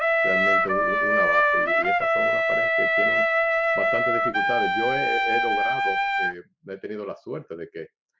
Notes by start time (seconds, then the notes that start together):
0.00 E5
0.68 D5
1.66 E5
1.84 F5
2.00 E5
4.33 G5